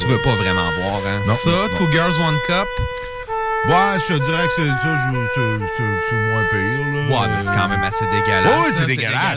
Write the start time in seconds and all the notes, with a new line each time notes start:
0.00 A#4
0.93 B4
3.27 A4
4.18 B4
4.66 F#4
5.12 B4
5.59 A4
7.20 G4
7.45 F4
7.68 G4
7.90 A4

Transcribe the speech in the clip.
Tu veux pas vraiment voir, hein? Non, ça, non, non. Two Girls, One Cup. Ouais, je te dirais que c'est ça, je- c'est- moins pire, là. Ouais, mais c'est quand même assez dégueulasse. Oui, ça, c'est dégueulasse.